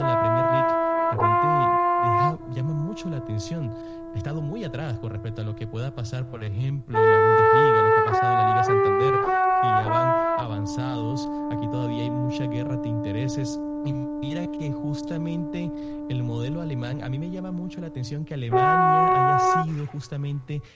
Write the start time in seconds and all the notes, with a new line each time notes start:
0.00 E4
1.21 F4
2.32 E4
6.93 A4
8.10 F#4
8.66 G4
9.25 F#4
9.87 E4
10.42 D4
18.51 F#4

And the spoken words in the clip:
en la Premier League realmente deja, llama mucho la atención. Ha estado muy atrás con respecto a lo que pueda pasar, por ejemplo, en la Bundesliga, lo que ha pasado en la Liga Santander, que ya van avanzados. Aquí todavía hay mucha guerra de intereses y mira que justamente el modelo alemán, a mí me llama mucho la atención que Alemania haya sido justamente